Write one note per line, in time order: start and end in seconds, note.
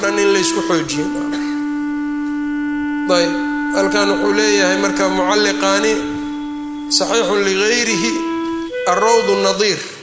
0.00 0.87 E4
0.87 7.83 D4
7.86 8.70 E4
8.70 9.57 B4